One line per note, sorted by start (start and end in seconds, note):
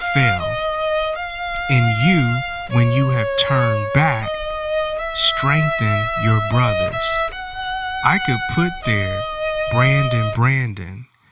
0.00 0.38 F5
0.38 1.15 D#5
1.15 2.69 F5
2.70 4.22 C#5
4.22 4.99 D#5
4.99 6.51 E5
6.51 6.90 D#5
6.92 7.30 E5
7.31 8.82 F#5
8.82 10.36 D#5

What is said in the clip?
fail. And you, when you have turned back, strengthen your brothers. I could put there Brandon, Brandon,